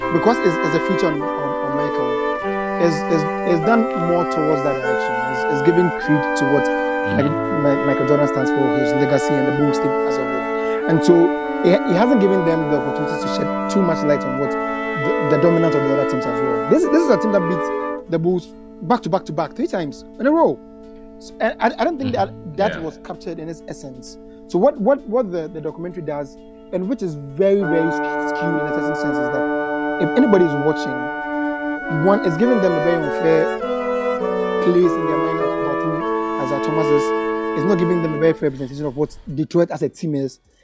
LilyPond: <<
  \new Staff \with { instrumentName = "trumpet" } { \time 4/4 \tempo 4 = 50 c''4 d''2 e''4 | fis''4 g''4 e''4 fis''4 | e''4 fis''2 e''4~ | e''2 d''4 e''4~ |
e''1~ | e''2. fis''4~ | fis''1 | e''8 d''8 cis''8 d''8 cis''2 | }
  \new Staff \with { instrumentName = "violin" } { \time 4/4 g'4. a'8 b'4 c''4~ | c''4 b'4 a'2~ | a'2 b'2 | a'2~ a'8 gis'8 a'4~ |
a'1~ | a'1~ | a'2. d''8 cis''8 | b'8 a'8 gis'4 a'2 | }
  \new Staff \with { instrumentName = "saxophone" } { \time 4/4 e'4 d'4 g'2 | a'4 d'4 e'4 d'4 | cis'4 d'2. | cis'8 d'8 e'8 cis'8 d'4 cis'4~ |
cis'1~ | cis'2. d'4~ | d'2~ d'8 e'8 fis'4 | b4 e'2. | }
  \new Staff \with { instrumentName = "bassoon" } { \time 4/4 c'4 b4 g4 c'4 | a4 b4 cis'4 d'4 | a4 d'8 cis'8 b8 a8 g4 | a8 b8 cis'8 a8 b4 a4~ |
a1~ | a2. d4~ | d2 d'8 cis'8 b8 a8 | gis8 fis8 e4 a2 | }
>>